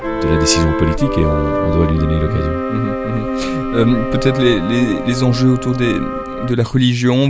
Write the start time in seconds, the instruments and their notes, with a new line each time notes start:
0.00 bassoon A3, viola E4, clarinet A4, flute C5
0.97 bassoon B3, viola D4, clarinet G4, flute D5
1.92 viola C4, bassoon C4, flute D#5
3.87 bassoon C3
5.82 bassoon C4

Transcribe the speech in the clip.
de la décision politique et on, on doit lui donner l'occasion. Mmh, mmh, mmh. Euh, Peut-être les, les, les, enjeux autour des, de la religion.